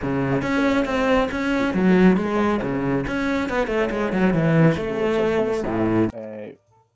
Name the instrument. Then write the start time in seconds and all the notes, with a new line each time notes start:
cello
0.02 C#3
0.42 C#4
0.85 C4
1.31 C#4
1.74 F#3
2.16 G#3
2.61 C#3
3.07 C#4
3.49 B3
3.67 A3
3.90 G#3
4.12 F#3
4.33 E3
4.76 A3
5.66 A2